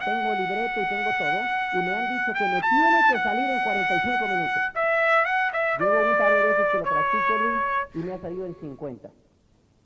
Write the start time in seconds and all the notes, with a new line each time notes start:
0.00 F#5
2.34 G5
2.62 A5
3.14 F#5
4.75 E5
5.25 F#5
5.53 E5
5.79 D5
6.84 C#5